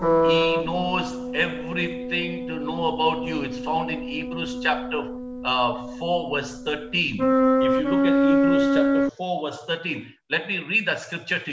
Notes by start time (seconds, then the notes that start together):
0.00 E3
0.61 B3
7.18 C4
7.82 C#4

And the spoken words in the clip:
He knows everything to know about you. It's found in Hebrews chapter uh, 4, verse 13. If you look at Hebrews chapter 4, verse 13, let me read that scripture to